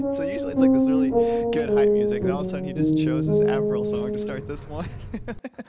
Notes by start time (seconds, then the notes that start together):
0.00 C#4
0.56 C4
1.11 A#3
1.66 G#3
2.21 F#3
2.75 D#3
3.26 G#3